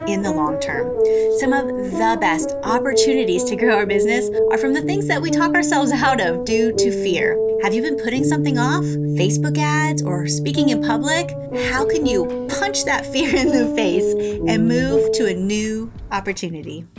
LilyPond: \new Staff \with { instrumentName = "tuba" } { \time 4/4 \tempo 4 = 125 e'8 dis'8 cis'8 b8 a4 b4 | e'8 dis'8 cis'8 b8 a4 b8 a8 | gis4 a4 d4 d'4~ | d'8 cis'8 b8 a8 g4 a4~ |
a4 d2.~ | d2 d'4 cis'4 | b8 a8 b4 cis'2 | d'4 gis4 e4 a4 | }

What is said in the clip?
in the long term. Some of the best opportunities to grow our business are from the things that we talk ourselves out of due to fear. Have you been putting something off? Facebook ads or speaking in public? How can you punch that fear in the face and move to a new opportunity?